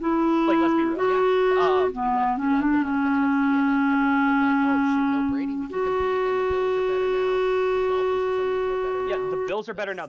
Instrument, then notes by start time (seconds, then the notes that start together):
clarinet
0.00 E4
0.95 F#4
1.91 B3
2.37 C#4
2.60 D4
2.83 C#4
5.69 F#4